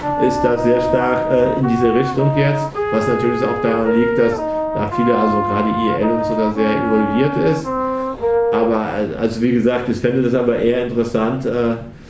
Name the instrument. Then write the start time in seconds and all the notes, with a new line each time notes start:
trombone
0.00 D4
0.55 D#4
1.62 F#4
2.16 D#4
2.74 G#4
3.85 A#4
4.36 D#4
4.90 F4
6.01 D#4
6.54 C#4
7.63 C4
8.19 A#3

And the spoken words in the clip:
ist da sehr stark äh, in diese Richtung jetzt, was natürlich auch daran liegt, dass da viele, also gerade IEL und so, da sehr involviert ist. Aber also wie gesagt, ich fände das aber eher interessant äh,